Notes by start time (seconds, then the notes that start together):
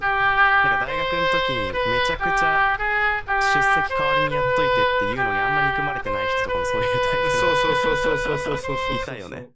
0.01 G4
0.87 C5
1.73 B4
2.19 G4
2.78 G#4
3.27 G4
3.89 C5
4.30 B4
5.16 G4
6.05 C5
6.47 B4
8.62 C5